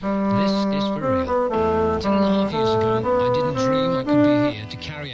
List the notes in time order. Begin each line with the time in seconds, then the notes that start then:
0.01 G3
1.00 C4
1.26 B3
1.49 A3
2.03 G3
2.51 A3
3.02 B3
3.53 C4
4.05 D4